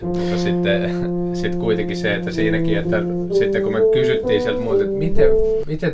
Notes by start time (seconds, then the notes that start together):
0.01 F3
2.32 E3
2.84 F3
3.28 G3
3.75 A3
4.23 B3
4.68 G3
5.16 A3